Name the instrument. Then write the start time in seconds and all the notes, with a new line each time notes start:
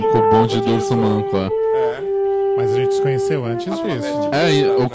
horn
0.00 A4
0.47 G4
1.47 A4
1.96 G4
3.44 F4
3.66 E4
3.92 D4
4.37 G4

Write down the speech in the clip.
Sim, com o bonde do Urso. Manco. É, É. Mas a gente se conheceu antes Através disso. de- é e Né?